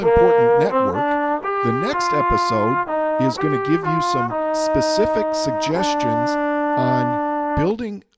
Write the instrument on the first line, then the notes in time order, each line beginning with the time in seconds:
trombone
0.01 A#3
0.70 C4
0.93 D4
1.43 G4
1.92 F4
2.87 D#4
3.37 G4
3.83 F4
4.30 D#4
5.77 D4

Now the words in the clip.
important network. The next episode is going to give you some specific suggestions on building